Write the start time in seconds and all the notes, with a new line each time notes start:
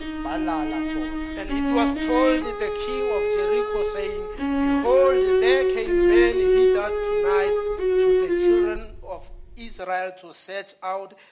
0.00 D#4
1.48 C#4
1.96 D#4
2.41 G#4
4.38 C#4
4.84 F#4
5.86 F4
6.31 F#4
6.82 G#4
7.78 F#4
8.27 F4